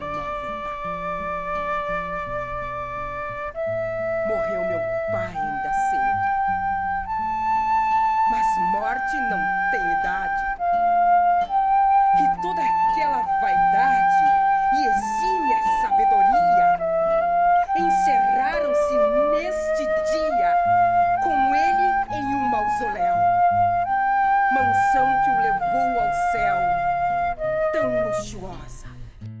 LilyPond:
\new Staff \with { instrumentName = "flute" } { \time 4/4 \tempo 4 = 68 d''1 | e''2 g''2 | a''2 g''2 | f''4 g''4 a''4 g''4~ |
g''4 a''4 g''8 f''8 e''8 f''8 | g''4 d''4 dis''4 f''4 | g''4 gis''4 f''4 g''4~ | g''4 f''2 dis''4 | }